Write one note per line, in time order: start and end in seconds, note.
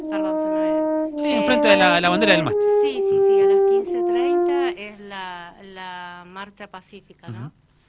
0.00 1.10 D#4
1.10 2.01 D4
2.04 2.46 D#4
2.46 2.92 G#4
2.94 3.85 G4
3.86 4.76 F4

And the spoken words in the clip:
Perdón, se me... Ahí enfrente eh, de la, la, bandera del mástil. Sí, sí, sí, a las 15.30 es la, la marcha pacífica, ¿no?